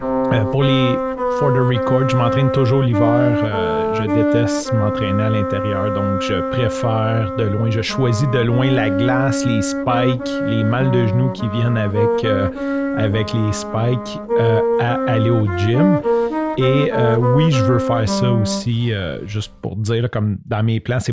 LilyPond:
\new Staff \with { instrumentName = "bassoon" } { \time 4/4 \tempo 4 = 103 c4 c'4 b4 c'4~ | c'4 d'4 a4 d'4 | c'1~ | c'4. gis4 cis'4.~ |
cis'4 c'8 cis'4 fis4 gis8~ | gis8 ais8 c'8 cis'4 gis4.~ | gis8 ais4 c'4 f'8 d'8 ais8 | dis'8 c'8 a8 b8 c'4 g4 | }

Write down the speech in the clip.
Euh, pour les for the record, je m'entraîne toujours l'hiver. Euh, je déteste m'entraîner à l'intérieur, donc je préfère de loin. Je choisis de loin la glace, les spikes, les mal de genoux qui viennent avec, avec les spikes à aller au gym. Et oui, je veux faire ça aussi, juste pour dire, comme dans mes plans, c'est